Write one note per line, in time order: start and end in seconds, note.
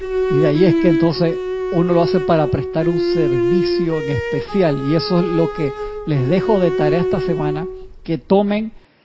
0.00 0.54 F#4
0.54 1.10 E4
1.11 2.79 F#4
2.79 3.89 F4
3.89 4.46 A#4
4.48 6.14 G#4
6.14 7.82 F#4